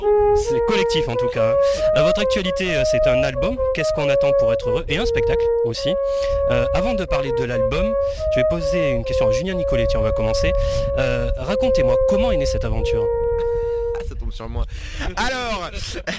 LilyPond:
\new Staff \with { instrumentName = "horn" } { \time 4/4 \tempo 4 = 136 gis'4 ais'4. b'8 cis''4 | dis''4 c''8 cis''8 dis''4. cis''8 | c''8 dis''8 cis''4. b'8 ais'4~ | ais'4 cis''2. |
c''8 ais'8 c''8 cis''4 dis''4 cis''8~ | cis''8 c''4 cis''2~ cis''8~ | cis''2 c''2~ | c''4 ais'2. | }